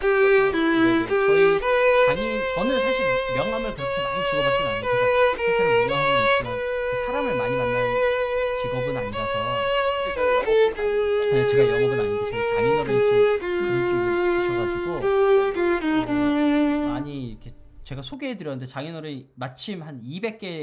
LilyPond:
\new Staff \with { instrumentName = "violin" } { \time 4/4 \tempo 4 = 112 g'4 e'4 g'4 b'4 | c''2. cis''4~ | cis''4 b'4 ais'4 cis''4 | b'1~ |
b'4 cis''2 b'8 a'8 | gis'2. ais'4 | gis'4 f'2. | g'4 f'8 dis'8 d'2 | }